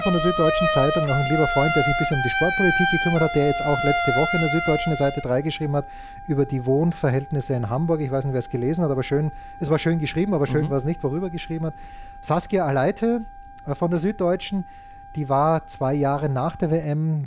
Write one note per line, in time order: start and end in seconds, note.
0.00 1.05 D#5
1.07 2.11 F5
2.11 3.15 G5
3.15 5.25 F5
5.25 16.83 G5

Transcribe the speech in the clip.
von der Süddeutschen Zeitung, auch ein lieber Freund, der sich ein bisschen um die Sportpolitik gekümmert hat, der jetzt auch letzte Woche in der Süddeutschen Seite 3 geschrieben hat über die Wohnverhältnisse in Hamburg. Ich weiß nicht, wer es gelesen hat, aber schön, es war schön geschrieben, aber schön mhm. war es nicht, worüber geschrieben hat. Saskia Aleite äh, von der Süddeutschen, die war zwei Jahre nach der WM,